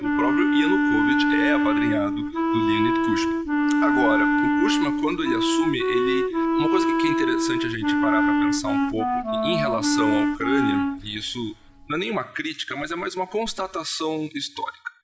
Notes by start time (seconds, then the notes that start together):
0.00 D4
2.32 E4
3.44 D4
5.22 E4
5.76 F#4
6.30 E4
7.80 D4
8.61 C#4
8.95 B3
9.22 A3
9.78 D4
10.38 C#4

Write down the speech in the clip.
O próprio Yanukovych é apadrinhado do Leonid Kuchma. Agora, o Kushma, quando ele assume, ele. Uma coisa que é interessante a gente parar para pensar um pouco em relação à Ucrânia, e isso não é nenhuma crítica, mas é mais uma constatação histórica.